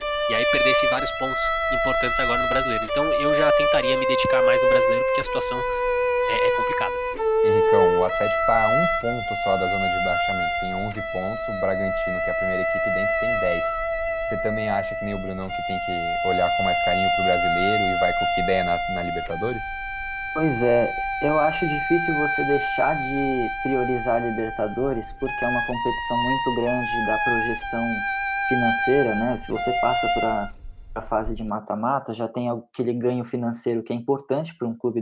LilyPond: \new Staff \with { instrumentName = "violin" } { \time 4/4 \tempo 4 = 63 d''4 e''2 d''4 | c''4. b'2 a'8~ | a'8 e''4 f''2 e''8~ | e''1~ |
e''16 f''2.~ f''8.~ | f''16 g''2.~ g''8.~ | g''2~ g''8 gis''8 ais''4 | gis''4 g''2 f''4 | }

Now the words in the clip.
E aí perdesse vários pontos importantes agora no brasileiro. Então eu já tentaria me dedicar mais no brasileiro, porque a situação é, é complicada. Henricão, o Atlético está a um ponto só da zona de baixamento, tem 11 pontos, o Bragantino, que é a primeira equipe dentro, tem 10. Você também acha que nem o Brunão que tem que olhar com mais carinho para o brasileiro e vai com que ideia na, na Libertadores? Pois é, eu acho difícil você deixar de priorizar a Libertadores porque é uma competição muito grande da projeção financeira, né? Se você passa para a fase de mata-mata, já tem aquele ganho financeiro que é importante para um clube